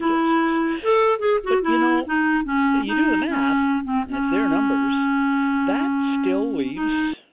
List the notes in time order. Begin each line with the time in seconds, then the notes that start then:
0.00 E4
0.82 A4
1.19 G#4
1.43 F#4
1.61 E4
2.06 D#4
2.44 C#4
2.85 D#4
3.27 C#4
3.84 C4
4.09 C#4
6.74 D#4